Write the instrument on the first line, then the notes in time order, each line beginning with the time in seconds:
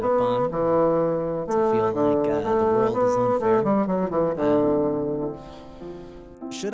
bassoon
0.00 B3
0.51 E3
1.46 A3
1.93 D3
2.43 A3
2.92 B3
3.39 A3
3.63 G3
3.86 F#3
4.10 E3
4.35 D3